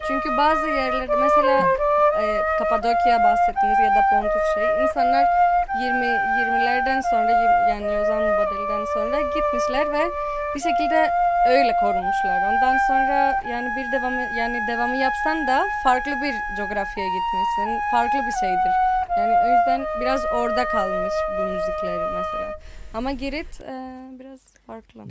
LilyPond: \new Staff \with { instrumentName = "flute" } { \time 4/4 \tempo 4 = 85 dis''4. d''8 c''8 d''8 dis''4 | f''4 g''4 dis''4 f''4 | g''2 f''4 dis''4 | d''2. f''4~ |
f''4 g''2 gis''4~ | gis''1 | ais''4 gis''4 fis''4 f''4 | dis''1 | }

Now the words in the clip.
Çünkü bazı yerlerde mesela e, Kapadokya bahsettiğimiz ya da Pontus şey insanlar 20 20'lerden sonra yani Lozan Mübadele'den sonra gitmişler ve bir şekilde öyle korumuşlar. Ondan sonra yani bir devamı yani devamı yapsan da farklı bir coğrafyaya gitmişsin. Farklı bir şeydir. Yani o yüzden biraz orada kalmış bu müzikler mesela. Ama Girit e, biraz farklı.